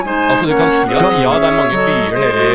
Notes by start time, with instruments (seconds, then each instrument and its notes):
0.00 bassoon G#3, clarinet D#4, oboe C5, flute G#5
0.46 bassoon A#3, clarinet C#4, oboe C#5, flute F#5
0.87 bassoon C4, clarinet G#4, oboe D#5
1.28 bassoon C#4, oboe C#5, flute E5
1.70 bassoon F#3, clarinet A4, flute D#5
2.12 bassoon G#3, clarinet G#4, oboe C5
2.34 clarinet F#4